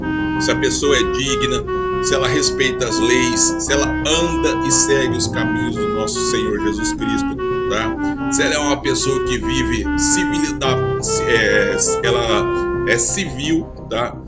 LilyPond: \new Staff \with { instrumentName = "clarinet" } { \time 4/4 \tempo 4 = 147 dis'2 fis'4 gis'4 | fis'2. e'4~ | e'4 dis'4 e'2~ | e'4 dis'4 gis'4 fis'4 |
e'8 dis'8 cis'4 fis'4 e'8 d'8 | cis'4 d'8 e'8 fis'4 e'4 | d'2 g'4 a'4 | ais'4 a'8 g'8 f'2 | }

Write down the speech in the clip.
se a pessoa é digna, se ela respeita as leis, se ela anda e segue os caminhos do nosso Senhor Jesus Cristo, tá? Se ela é uma pessoa que vive civilidade, é, ela é civil, tá?